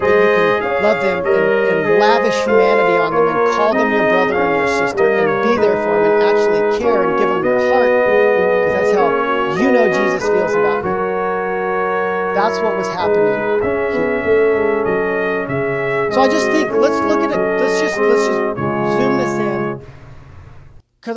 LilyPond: <<
  \new Staff \with { instrumentName = "trumpet" } { \time 4/4 \tempo 4 = 97 dis''4 f''4 dis''2 | f''4 cis''4 dis''4 f''4 | dis''8 cis''8 b'2 cis''4 | dis''2~ dis''8 cis''4 dis''8~ |
dis''8 b'4 cis''2~ cis''8~ | cis''4 b'4 e''2 | dis''4 e''4 dis''4 cis''4 | dis''2 cis''2 | }
  \new Staff \with { instrumentName = "horn" } { \time 4/4 c''4 cis''2 c''4~ | c''4 ais'4 gis'2 | ais'4 gis'2 fis'4~ | fis'4 gis'2 fis'4~ |
fis'8 gis'4 ais'2~ ais'8~ | ais'4 gis'2 a'4~ | a'4 gis'4. fis'8 e'4 | a'4 gis'8 fis'8 f'2 | }
  \new Staff \with { instrumentName = "trombone" } { \time 4/4 gis'2 ais'4 gis'4 | f'2 dis'4 cis'4 | ais4 dis'2 cis'4 | b2~ b8 cis'4 b8 |
cis'8 dis'8 f'8 fis'2~ fis'8 | e'4 dis'4 cis'2~ | cis'2 c'4 cis'4~ | cis'4 c'4 gis2 | }
  \new Staff \with { instrumentName = "tuba" } { \time 4/4 gis4 cis'4 g4 gis4 | a4 ais4 c'4 cis'4 | g4 gis2 ais4 | b4 gis8 fis8 gis8 ais4 b8~ |
b8 gis4 fis2~ fis8~ | fis4 gis4 cis'8 b8 a8 gis8 | fis4 cis4 gis4 a8 gis8 | fis4 gis4 cis2 | }
>>